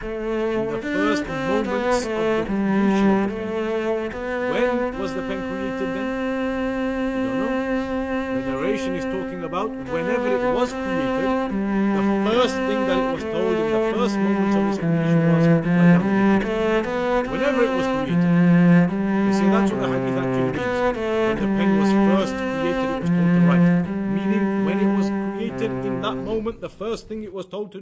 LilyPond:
\new Staff \with { instrumentName = "cello" } { \time 4/4 \tempo 4 = 73 a4 d'8 c'8 b8 a8 g4 | a4 b4 c'2~ | c'1 | b4 c'4 g4 c'4 |
a4 g4 e4 f8 g8 | a8 b8 c'4 f4 g4 | c4 b8 a8 g4 c'4 | f4 g2 c4 | }